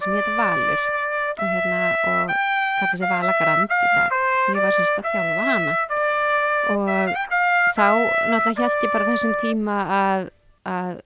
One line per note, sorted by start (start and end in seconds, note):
0.00 1.36 D5
1.37 2.27 E5
2.27 2.96 G5
3.01 3.21 F5
3.21 3.67 E5
3.69 4.10 F5
4.10 4.54 C5
4.54 5.00 D5
5.03 5.89 E5
5.89 6.80 D5
6.86 7.06 E5
7.06 7.15 F5
7.15 7.26 G5
7.30 7.75 F5
7.76 8.56 E5
8.56 9.58 D5